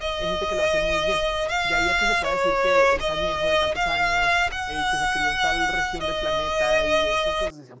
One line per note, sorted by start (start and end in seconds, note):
0.00 1.49 D#5
1.49 2.23 F5
2.23 2.98 C#5
2.99 3.74 D#5
3.75 4.50 F5
4.51 5.99 F#5
5.99 7.49 D#5